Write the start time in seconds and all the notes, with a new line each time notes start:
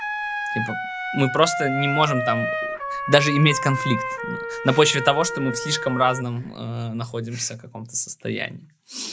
0.00 G#5
0.68 F#5
1.41 F5
2.06 D#5
2.79 C#5
3.49 C5
4.17 A#4